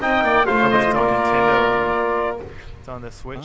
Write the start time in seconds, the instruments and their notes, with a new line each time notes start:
0.00 double bass C4, trombone D#4, oboe D#5, trumpet G5
0.22 double bass A#3, oboe D5
0.45 double bass A3, trombone F4, oboe C5, trumpet F5
0.70 trumpet D#5
0.94 double bass A#3, oboe A#4, trumpet D5